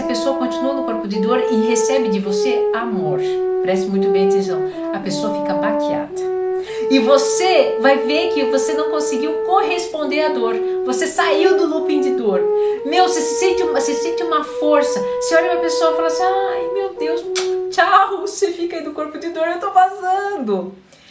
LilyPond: \new Staff \with { instrumentName = "horn" } { \time 4/4 \tempo 4 = 108 e'2 a'2 | gis'4 fis'2 g'4 | fis'8 e'8 d'2 fis'4 | a'1~ |
a'2 fis'2 | g'4 fis'4 gis'4 ais'4~ | ais'2 b'2~ | b'2~ b'8 ais'8 fis'4 | }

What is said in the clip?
A pessoa continua no corpo de dor e recebe de você amor. Preste muito bem atenção. A pessoa fica baqueada. E você vai ver que você não conseguiu corresponder à dor. Você saiu do looping de dor. Meu, você se sente uma, você sente uma força. Você olha pra pessoa e fala assim: ai meu Deus, tchau, você fica aí do corpo de dor, eu tô vazando.